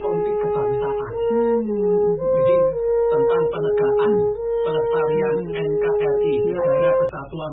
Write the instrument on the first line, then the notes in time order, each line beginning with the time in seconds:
horn
0.00 G#4
1.10 A#4
1.65 G#4
2.17 C5
2.72 A#4
3.53 G#4
4.34 A#4
5.45 G#4
6.54 C5